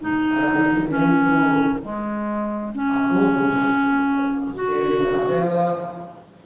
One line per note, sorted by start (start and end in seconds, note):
0.00 0.88 D#4
0.88 1.79 C#4
1.81 2.72 G#3
2.74 4.54 C#4
4.54 5.45 F#4